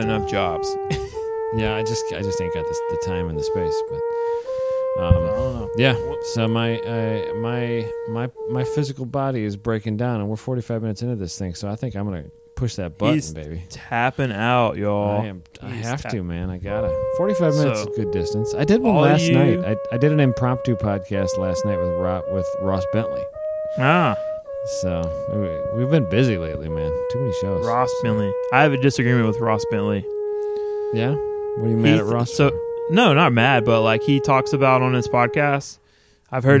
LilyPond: \new Staff \with { instrumentName = "horn" } { \time 4/4 \tempo 4 = 54 g'4 a'4 ais'4 a'8 ais'8 | c''4 ais'2~ ais'8 a'8 | ais'1~ | ais'2. c''4 |
gis'4 cis''2 c''4 | cis''4 dis''4 cis''2 | b'2 ais'4 gis'4~ | gis'4 ais'4 gis'2 | }